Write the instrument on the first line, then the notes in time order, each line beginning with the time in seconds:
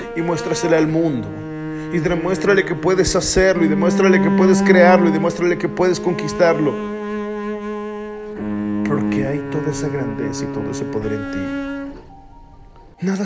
cello
0.00 A#3
0.89 D#3
3.53 G3
5.28 G#3
8.39 G#2
9.26 C#3
11.03 C#4